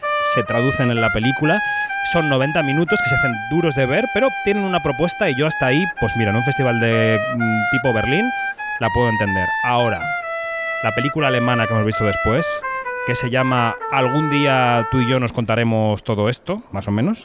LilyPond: \new Staff \with { instrumentName = "trumpet" } { \time 4/4 \tempo 4 = 126 d''4 dis''4 f''8 g''8 gis''4 | g''4 gis''8 g''8 f''4 g''4~ | g''2.~ g''8 gis''8~ | gis''8 g''2 dis''4 f''8~ |
f''8 g''4. gis''8 ais''4 a''8~ | a''8 g''8 f''8 e''2 d''8~ | d''4 e''4 d''8 c''8 b'4 | c''8 b'8 a'2. | }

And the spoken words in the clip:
se traducen en la película. Son 90 minutos que se hacen duros de ver, pero tienen una propuesta y yo hasta ahí, pues mira, en un festival de mm, tipo Berlín, la puedo entender. Ahora, la película alemana que hemos visto después, que se llama Algún día tú y yo nos contaremos todo esto, más o menos,